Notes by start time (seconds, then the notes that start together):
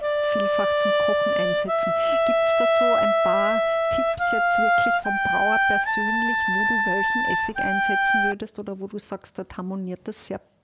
0.00 D5
1.66 E5
4.17 F5
5.03 G5
5.84 A5
7.55 G5